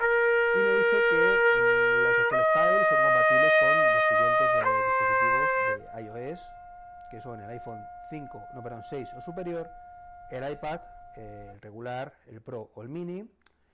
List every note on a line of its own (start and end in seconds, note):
0.00 2.31 A#4
2.31 4.62 D#5
4.64 5.78 C5
5.78 11.55 F5